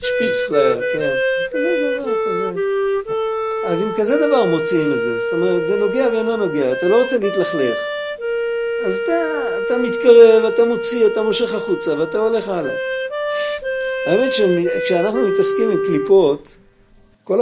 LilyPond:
\new Staff \with { instrumentName = "clarinet" } { \time 4/4 \tempo 4 = 119 b'4 a'8 b'8 c''4 b'4 | a'4 g'4 a'2 | ais'1~ | ais'4~ ais'16 c''4 d''4.~ d''16~ |
d''16 ais'2.~ ais'8.~ | ais'1~ | ais'4 c''4 d''4 c''4~ | c''4 b'4 g'2 | }